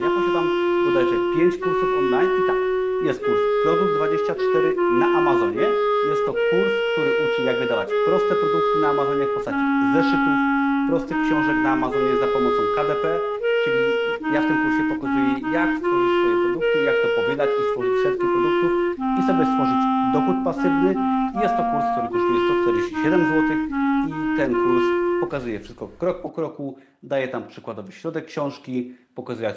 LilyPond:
\new Staff \with { instrumentName = "clarinet" } { \time 4/4 \tempo 4 = 76 f'2 fis'2 | gis'4. fis'8 f'4 gis'4 | ais'2 gis'2 | cis'2 dis'4 gis'4~ |
gis'4 ais'4 dis'4 cis'8 dis'8 | f'4 ais'4 gis'8 fis'8 f'4 | c'2 cis'8 c'8 ais4 | f'4 dis'4 cis'8 dis'8 f'4 | }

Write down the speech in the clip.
Ja posiadam bodajże 5 kursów online i tak. Jest kurs Produkt 24 na Amazonie. Jest to kurs, który uczy jak wydawać proste produkty na Amazonie w postaci zeszytów, prostych książek na Amazonie za pomocą KDP. Czyli ja w tym kursie pokazuję, jak stworzyć swoje produkty, jak to powielać i stworzyć setki produktów i sobie stworzyć dochód pasywny. I jest to kurs, który kosztuje 147 zł i ten kurs pokazuje wszystko krok po kroku, daje tam przykładowy środek książki, pokazuje jak